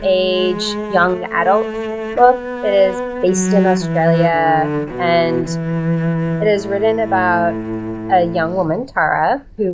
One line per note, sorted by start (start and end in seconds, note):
0.00 1.08 G#3
1.08 2.17 A3
2.18 3.26 B3
3.26 3.80 F#3
3.80 4.33 E3
4.33 4.87 D3
4.89 5.44 B2
5.44 6.52 E3
6.52 8.70 A2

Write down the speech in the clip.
age young adult book. It is based in Australia and it is written about a young woman, Tara, who